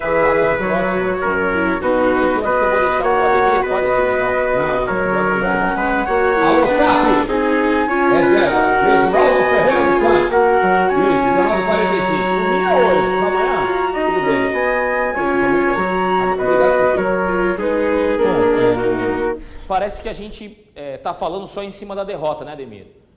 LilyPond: <<
  \new Staff \with { instrumentName = "flute" } { \time 4/4 \tempo 4 = 99 e''4 cis''2 b'4 | dis''4 fis''4 dis''2 | cis''4 fis''2. | gis''2 fis''4 gis''4~ |
gis''4 fis''4 gis''4 ais''4~ | ais''1 | gis''2 ais''4 dis''4 | cis''4 b'4 ais'2 | }
  \new Staff \with { instrumentName = "trumpet" } { \time 4/4 b'2 ais'4 fis'4 | b'4 cis''4 b'2 | ais'4. b'8 cis''4 b'8 a'8 | gis'4 cis''8 b'8 ais'4 dis''4 |
cis''8 gis'8 ais'4 cis''2~ | cis''2. dis''4~ | dis''4 cis''2 b'4 | ais'4 gis'2 fis'4 | }
  \new Staff \with { instrumentName = "viola" } { \time 4/4 gis'4 fis'4. e'8 dis'4 | fis'1~ | fis'4 cis'4 fis'8 e'8 d'4 | dis'4 f'4 fis'2 |
f'4 fis'4. f'8 fis'4~ | fis'1~ | fis'4 f'4 fis'2~ | fis'8 f'8 dis'4 d'4 dis'4 | }
  \new Staff \with { instrumentName = "bassoon" } { \time 4/4 e4 fis4 fis,4 b,4 | b4 ais4 b2 | fis4. gis8 ais4 b4 | c'4 cis'4 dis'8 cis'8 b4 |
cis'8 b8 ais8 fis8 cis'4 fis4~ | fis2 fis'8 f'8 dis'8 cis'8 | b4 cis'4 fis4 b4 | fis4 gis4 ais2 | }
>>